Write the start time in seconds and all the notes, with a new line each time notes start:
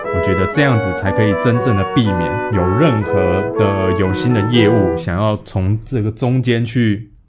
0.00 G#3 E4 B4 E5
0.52 A#3 C#4 C#5 F#5
1.03 B3 D4 B4 D5
1.30 E4
1.53 F#3 F#4 C#5
1.78 A#4
2.03 B3 D4 F#4 B4
2.51 F#3 C#4 A4
3.00 G#3 B3 E4 B4
3.51 A3 C#5
4.02 D#3 F#3 F#4 B4
4.29 A4
4.53 E3 B3 E4 G4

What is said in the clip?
我觉得这样子才可以真正的避免有任何的有心的业务想要从这个中间去